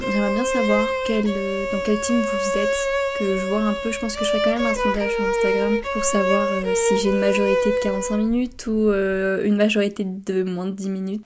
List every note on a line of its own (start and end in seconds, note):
0.00 1.24 C5
1.25 4.15 C#5
4.15 4.56 D5
4.57 4.76 C#5
4.76 4.96 B4
4.99 5.82 A#4
5.83 6.64 C#5
6.64 7.04 A#4
7.04 8.28 B4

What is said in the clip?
J'aimerais bien savoir quel, euh, dans quel team vous êtes que je vois un peu, je pense que je ferai quand même un sondage sur Instagram pour savoir euh, si j'ai une majorité de 45 minutes ou euh, une majorité de moins de 10 minutes.